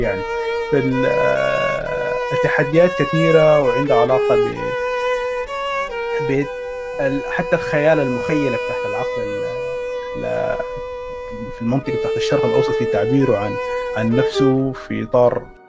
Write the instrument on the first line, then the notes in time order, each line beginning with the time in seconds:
violin
0.02 A#4
0.90 B4
1.35 C#5
1.85 B4
2.72 C#5
3.63 B4
3.86 A4
4.10 G#4
4.55 B4
5.46 C#5
5.89 A#4
6.40 B4
11.83 A4
13.19 B4
14.10 A4
14.33 G4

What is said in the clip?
يعني. فالتحديات كثيرة وعندها علاقة ب ب حتى الخيال المخيلة بتاعت العقل في المنطقة بتاعت الشرق الأوسط في تعبيره عن عن نفسه في إطار